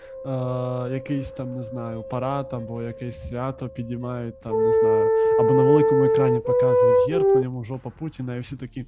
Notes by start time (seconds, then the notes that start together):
0.00 C5
4.49 A4
6.45 B4
7.11 G4